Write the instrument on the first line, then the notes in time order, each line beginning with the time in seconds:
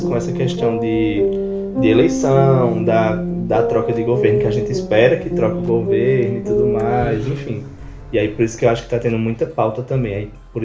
tuba
0.00 F3
0.57 A#3
1.15 G3
1.74 C4
2.32 F3
3.52 A#3
4.11 G#3
4.71 F#3
5.29 F3
5.84 G3
6.44 G#3
7.02 C#3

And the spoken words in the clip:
com essa questão de de eleição, da, da troca de governo, que a gente espera que troque o governo e tudo mais, enfim. E aí por isso que eu acho que está tendo muita pauta também, aí por